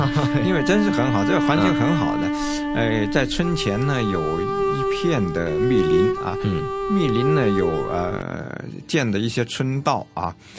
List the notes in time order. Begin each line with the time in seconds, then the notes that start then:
0.00 D4
3.41 G4
5.47 F#4
6.14 G4